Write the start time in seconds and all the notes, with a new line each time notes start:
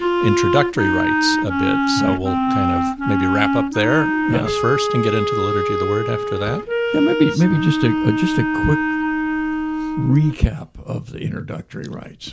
0.00 F4
0.75 D#4
1.46 C#4
2.21 C4
2.96 C#4
3.70 D#4
4.42 G#4
6.66 A#4
7.37 D#4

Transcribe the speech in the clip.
introductory rites a bit. So we'll kind of maybe wrap up there uh, first and get into the liturgy of the word after that. Yeah, maybe maybe just a, a just a quick recap of the introductory rites.